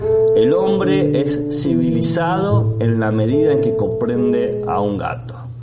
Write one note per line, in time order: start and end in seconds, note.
0.00 0.81 A3
0.81 1.63 D3
1.64 2.46 E3
2.49 3.30 A2
3.30 4.12 A3
4.12 4.92 G#3